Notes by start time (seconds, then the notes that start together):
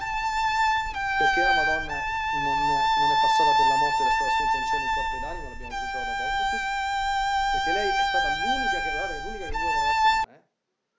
0.00 A5
0.94 G5
1.89 A5
5.70 G5
9.53 A5